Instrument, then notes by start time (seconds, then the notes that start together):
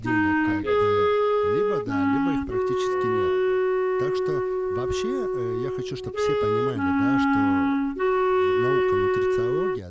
clarinet
0.04 D#4
0.63 G#4
1.85 C#4
2.47 F#4
6.14 G#4
6.74 C#4
7.96 F#4